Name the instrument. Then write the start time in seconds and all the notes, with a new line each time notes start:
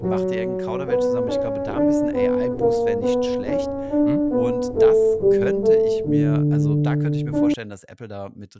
tuba
0.02 F#3
0.87 B3
1.28 C#4
1.75 D4
2.13 B3
2.60 A#3
3.01 B3
3.47 C#4
3.90 D4
4.30 B3
4.76 A3
5.21 G3
5.62 A3
6.05 D3
7.32 D4